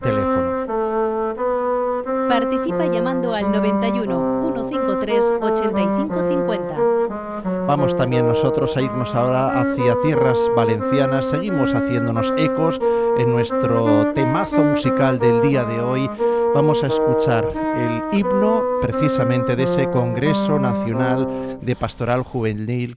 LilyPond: \new Staff \with { instrumentName = "bassoon" } { \time 4/4 \tempo 4 = 89 c'4 a4 b4 c'4 | f4 g4 c4 c'8 ais8 | a8 g8 f4 ais8 gis8 fis8 f8 | dis4 gis4 cis'8 b8 ais4 |
c'4 cis'4 c'4 ais4 | c'8 d'8 dis'8 d'8 c'8 ais8 gis4 | ais4 dis4 dis'4 b4 | c'4 f4 g4 c4 | }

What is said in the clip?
teléfono. Participa llamando al 91 153 8550. Vamos también nosotros a irnos ahora hacia tierras valencianas. Seguimos haciéndonos ecos en nuestro temazo musical del día de hoy. Vamos a escuchar el himno precisamente de ese Congreso Nacional de Pastoral Juvenil